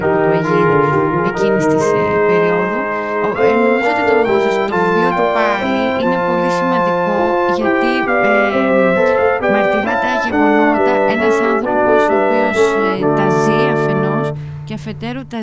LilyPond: <<
  \new Staff \with { instrumentName = "trumpet" } { \time 4/4 \tempo 4 = 134 ais'1 | c''2.~ c''8 f''8~ | f''4. g''4 a''4 g''8~ | g''4. a''2~ a''8~ |
a''4 g''4 f''4 e''4~ | e''8 f''8 g''4 a''4 fis''4 | e''2 d''4 e''4~ | e''4 d''2. | }
  \new Staff \with { instrumentName = "horn" } { \time 4/4 g'4 gis'4 g'8 gis'8 ais'4~ | ais'8 gis'2. c''8~ | c''8 ais'2 a'4 d''8~ | d''8 c''2.~ c''8~ |
c''2 d''4 c''4~ | c''4 d''4 f''8 e''8 a'4 | b'4 a'8 g'8 fis'4 b'4 | a'8 e'8 fis'2. | }
  \new Staff \with { instrumentName = "trombone" } { \time 4/4 dis'4 f'2 dis'4~ | dis'2.~ dis'8 c'8~ | c'8 d'4 e'4 f'4.~ | f'8 e'4 f'2~ f'8~ |
f'4 g'2. | a'4 g'4 e'4 d'4~ | d'4 cis'4 d'2 | cis'4 a2. | }
  \new Staff \with { instrumentName = "tuba" } { \time 4/4 dis4. d8 dis8 f8 g8 dis8 | gis2.~ gis8 a8~ | a8 ais8 a8 g4 f4 ais8~ | ais8 c'4 f2~ f8 |
f'4 e'4 b4 c'4 | b8 a8 b4 cis'4 d'4 | g4 a4 b8 a8 g4 | a4 d2. | }
>>